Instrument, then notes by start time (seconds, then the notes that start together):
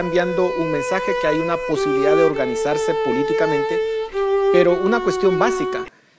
violin
0.00 B4
1.74 G4
2.33 A4
4.13 G4
4.68 F#4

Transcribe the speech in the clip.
enviando un mensaje, que hay una posibilidad de organizarse políticamente, pero una cuestión básica,